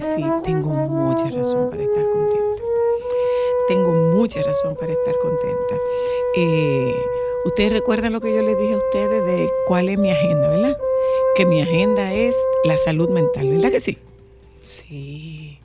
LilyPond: \new Staff \with { instrumentName = "horn" } { \time 4/4 \tempo 4 = 139 dis'8 e'8 fis'8 dis'8 e'4 b4 | gis'2 ais'4 b'4~ | b'2 cis''4 b'4~ | b'1~ |
b'2. c''4~ | c''2. d''4~ | d''4 c''2 b'4 | c''2 b'4 g'4 | }